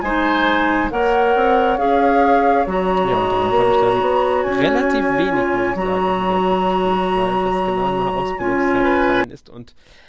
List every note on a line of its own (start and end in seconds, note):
0.00 0.90 G#3
0.00 0.90 D#4
0.00 0.91 C5
0.00 0.88 G#5
0.90 1.35 A#3
0.90 1.78 A#4
0.90 8.83 C#5
0.90 1.77 F#5
1.35 1.77 C4
1.77 2.66 C#4
1.77 2.66 G#4
1.77 2.65 F5
2.66 3.10 F#3
2.66 5.29 F#4
2.66 4.42 A#5
3.10 3.50 G#3
3.50 3.94 A#3
4.00 4.44 B3
4.42 5.74 C#4
4.42 5.75 G#5
5.29 5.73 F4
5.74 8.39 F#3
5.74 8.39 F#4
5.74 8.38 A#5
8.38 9.24 C#4
8.38 9.24 F4
8.38 9.24 G#5
8.83 9.24 B4